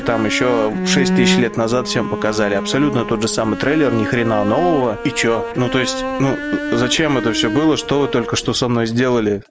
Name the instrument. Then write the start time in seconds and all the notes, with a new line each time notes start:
cello
0.00 C#4
0.72 F#3
1.42 G#3
3.42 C#4
4.13 C4
4.84 A#3
5.56 C4
6.23 D4
6.99 D#4
7.71 A#3